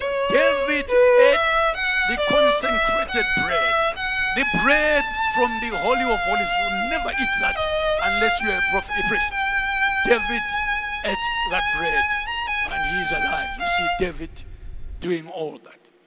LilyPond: \new Staff \with { instrumentName = "violin" } { \time 4/4 \tempo 4 = 137 cis''2 b'4 e''4 | fis''4 d''4 e''4 fis''4 | e''4 fis''4 gis''4 a''4~ | a''4 f''2.~ |
f''16 g''4 dis''4 f''4 g''8.~ | g''16 gis''4 g''2 gis''8.~ | gis''4~ gis''16 ais''4 gis''4.~ gis''16 | ais''8 gis''8 g''2 f''4 | }